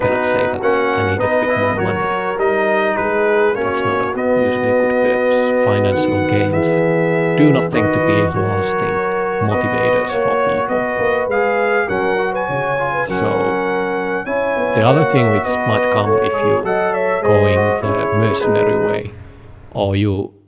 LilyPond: <<
  \new Staff \with { instrumentName = "trumpet" } { \time 4/4 \tempo 4 = 101 b'4 fis''4 dis''4 cis''4 | dis''4 b'4 cis''4 dis''4~ | dis''2 fis''4 e''4~ | e''4 dis''4 cis''2 |
dis''4 cis''4 dis''4 f''4 | fis''8. gis''4~ gis''16 fis''2 | gis''4 fis''8 e''8 dis''4 cis''4 | fis''8 e''8 dis''4 cis''4 b'4 | }
  \new Staff \with { instrumentName = "horn" } { \time 4/4 fis'2 b'4 ais'4~ | ais'4 gis'4 fis'2~ | fis'2. gis'4~ | gis'4 b'4 ais'2 |
b'4 cis''4 b'2 | ais'8. b'16 cis''8. b'16 ais'2 | cis''2 b'4 cis''4 | dis''8 cis''8 c''4 gis'2 | }
  \new Staff \with { instrumentName = "trombone" } { \time 4/4 dis'4 cis'4 dis'8 e'8 fis'4 | dis'2 cis'4 b4~ | b1~ | b4 fis'2.~ |
fis'2. gis'4 | cis'8 fis'4 f'8 cis'2 | e'4 fis'2~ fis'8 gis'8 | a'4 gis'8 fis'8 e'4 dis'4 | }
  \new Staff \with { instrumentName = "tuba" } { \time 4/4 b4 ais4 b4 fis4 | g4 gis4 ais4 b4~ | b2 dis4 e4~ | e4 dis8 e8 fis2 |
b4 ais4 b8 ais8 gis4 | fis4 cis4 fis2 | cis'8 b8 ais4 b4 a8 gis8 | fis4 gis4 cis'4 gis4 | }
>>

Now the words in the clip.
cannot say that I needed a bit more money. That's not a, usually a good purpose. Financial gains do not think to be lasting motivators for people. So the other thing which might come if you going the mercenary way or you